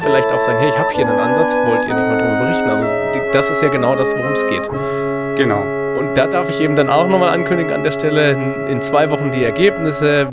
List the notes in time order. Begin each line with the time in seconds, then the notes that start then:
0.00 A3 E4 C#5 A5
0.91 B3 D4 B4 G#5
1.88 C4 D#4 A4 F#5
2.38 G#4
2.82 C#4 E5
3.26 C#4
3.74 G#3 D#5
4.19 C4
4.71 C#3 C#4 E5
9.40 C#4